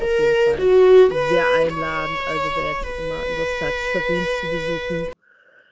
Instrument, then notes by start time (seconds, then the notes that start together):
viola
0.00 A#4
0.58 F#4
1.10 B4
1.70 C#5
2.83 B4